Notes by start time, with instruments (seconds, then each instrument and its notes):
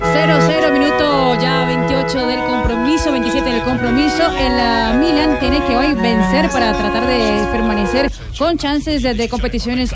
0.00 cello E3, saxophone G#4, horn B4, trumpet E5
0.51 cello B3, saxophone F#4, trumpet D#5
1.07 cello E3, saxophone G#4, trumpet E5
2.15 cello B3, saxophone D#4, trumpet F#5
2.69 cello E4, saxophone E4, trumpet G#5
3.77 cello D#4, saxophone F#4, trumpet F#5
4.30 cello C#4, horn C#5, trumpet A#5
4.85 cello B3, horn D#5, trumpet G#5
5.37 cello C#4, saxophone F4, horn C#5
5.93 cello F#3, saxophone F#4, trumpet A#5
6.47 cello C#4, saxophone F4, trumpet G#5
7.56 cello A#3
7.82 horn B4